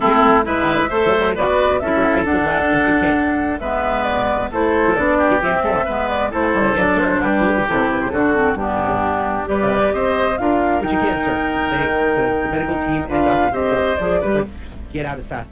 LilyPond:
<<
  \new Staff \with { instrumentName = "flute" } { \time 4/4 \tempo 4 = 133 a'4 e''2 d''4 | e''4 fis''2. | e''4 d''4 c''4 d''4 | e''4. d''8 c''4 d''8 c''8 |
b'4 a'8 b'16 c''16 a'4 g'4~ | g'4 d''4 dis''4 f''4 | g''1~ | g''4 f''4 dis''4 d''4 | }
  \new Staff \with { instrumentName = "oboe" } { \time 4/4 e'4 b'4 c''4 b'4 | a'1 | b'2 a'4. g'8~ | g'8 a'8 b'4 a'2 |
g'2 fis'4 d'4~ | d'4 b'4 c''4 ais'4~ | ais'1~ | ais'4 b'4 c''4. b'8 | }
  \new Staff \with { instrumentName = "clarinet" } { \time 4/4 c'4 e'4 a'4 fis'4 | e'4 d'2. | b2 e'4 d'4 | c'4 b4 e'4 d'4~ |
d'4 e'4 d'8 c'8 b4~ | b4 g'2 f'4 | dis'1~ | dis'4 f'4 g'4 gis'8 g'8 | }
  \new Staff \with { instrumentName = "bassoon" } { \time 4/4 a4 gis4 a4 b4 | cis'4 d'2. | gis2 a4 b4 | c'4 gis4 a8 g8 fis4 |
g4 c4 d4 g,4~ | g,4 g4 c'4 d'4 | dis'2 dis2 | dis'4 d'4 c'4 f8 g8 | }
>>